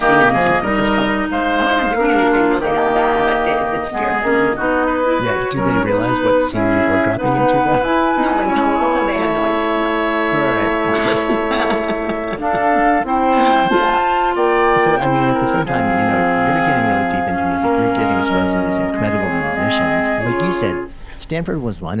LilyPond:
<<
  \new Staff \with { instrumentName = "flute" } { \time 4/4 \tempo 4 = 92 dis''2 f''2 | dis''1 | cis''4 b'4 e''4 fis''4 | gis''2 e''2~ |
e''2. f''4 | g''4 a''4 g''2 | f''1 | dis''4. cis''8 dis''4 cis''4 | }
  \new Staff \with { instrumentName = "oboe" } { \time 4/4 g'8 gis'8 ais'4 c''4 ais'8 f'8 | g'2 gis'4 fis'8 b'8~ | b'8 ais'8 b'4 gis'4 b'4~ | b'4 cis''2.~ |
cis''2. a'4 | c''2 d''4 c''8 ais'8 | gis'2. ais'4~ | ais'4 gis'2. | }
  \new Staff \with { instrumentName = "clarinet" } { \time 4/4 ais4 dis'2 d'4 | ais2 b8 cis'8 dis'8. e'16 | fis'8 cis'8 dis'4 e'4 dis'4 | e'1~ |
e'2. d'4 | e'4 f'2 e'4 | c'2~ c'8 cis'4.~ | cis'4. c'16 ais16 c'4 f'4 | }
  \new Staff \with { instrumentName = "bassoon" } { \time 4/4 dis8 f8 g4 gis4 ais4 | dis2 gis8 ais8 b4 | fis'8 fis8 b4 cis'4 b4 | e'8 dis'8 cis'8 b8 a2~ |
a2. d'4 | c'4 f'4 ais4 c'4 | f2. ais8 gis8 | fis4 gis2 cis4 | }
>>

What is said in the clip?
scene in San Francisco. I wasn't doing anything really that bad, but they, it scared them, you know. Yeah. Do they realize what scene you were dropping into, though? No, in Palo Alto, they had no idea. No. Right. No. yeah. So, I mean, at the same time, you know, you're getting really deep into music. You're getting exposed to these incredible musicians. Like you said, Stanford was one